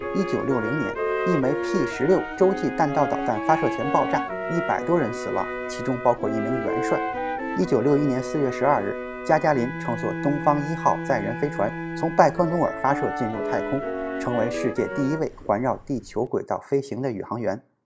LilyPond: <<
  \new Staff \with { instrumentName = "flute" } { \time 4/4 \tempo 4 = 126 cis''2 dis''4 cis''4 | fis''2 f''8 fis''8 gis''4 | fis''4 e''4 dis''2~ | dis''4 e''4 fis''4 g''8 a''8 |
dis''1 | gis''1~ | gis''2 e''4 fis''4 | e''2 d''4 cis''4 | }
  \new Staff \with { instrumentName = "trumpet" } { \time 4/4 gis'4 ais'4 c''4 ais'4~ | ais'4 gis'2 cis''4~ | cis''4 ais'4 b'2~ | b'4 g'4 c''4 b'8 a'8 |
b'1~ | b'1~ | b'2 a'2 | b'4 fis'4. gis'8 ais'4 | }
  \new Staff \with { instrumentName = "viola" } { \time 4/4 f'2 fis'4 f'4 | dis'2 cis'4 e'4 | cis'4 fis'2.~ | fis'4 e'2 dis'8 e'8 |
fis'1 | e'1~ | e'2. d'4~ | d'4 cis'4 d'8 e'8 fis'4 | }
  \new Staff \with { instrumentName = "tuba" } { \time 4/4 cis'4 ais4 a4 ais4 | dis'4 c'4 cis'2 | ais4 fis4 b2~ | b4 c'4 a4 b8 c'8 |
b1 | e1~ | e2 cis'4 d'4 | gis4 ais4 b4 fis4 | }
>>